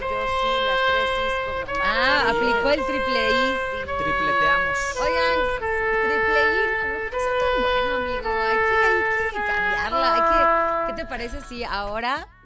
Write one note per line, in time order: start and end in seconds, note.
0.00 1.65 C5
1.67 1.94 C#5
1.94 2.19 C5
2.19 2.74 A#4
2.76 3.86 C5
3.86 4.94 C#5
4.94 5.60 B4
5.60 7.11 A4
7.12 8.22 B4
8.23 9.33 A4
9.33 9.88 G#4
9.90 11.00 E4